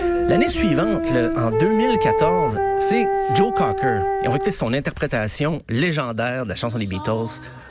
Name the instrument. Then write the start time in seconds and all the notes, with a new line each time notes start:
flute
0.00 F4
0.53 E4
1.51 A4
2.53 G4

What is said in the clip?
L'année suivante, le- en 2014, c'est Joe Cocker. Et on va écouter son interprétation légendaire de la chanson des Beatles,